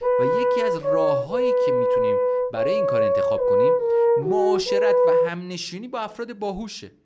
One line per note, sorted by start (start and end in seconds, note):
0.01 0.82 B4
0.82 1.24 C#5
1.29 2.54 B4
2.54 3.38 C#5
3.38 3.80 B4
3.80 4.22 A#4
4.22 4.64 F#4
4.65 5.29 B4